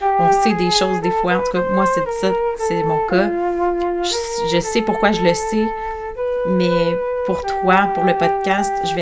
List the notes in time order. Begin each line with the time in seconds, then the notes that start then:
0.00 G4
0.49 G#4
1.01 A4
1.28 B4
1.54 C5
2.05 A#4
2.58 A4
3.09 F4
4.11 A#4
4.63 A4
6.15 B4
7.43 G4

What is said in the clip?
On sait des choses des fois. En tout cas, moi, c'est ça, c'est mon cas. je, sais pourquoi je le sais, mais pour toi, pour le podcast, je vais